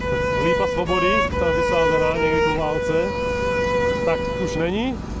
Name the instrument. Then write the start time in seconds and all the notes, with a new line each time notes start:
violin
0.00 B4
0.86 C#5
1.31 B4
2.13 A#4
2.59 B4